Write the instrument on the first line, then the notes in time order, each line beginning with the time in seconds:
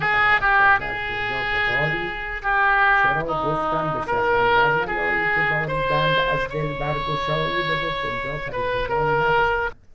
oboe
0.00 G#4
0.40 G4
0.79 G#4
2.42 G4
3.27 D#4
4.07 A#4
4.86 G#4
5.67 C5
6.49 C#5
8.51 B4
8.89 A#4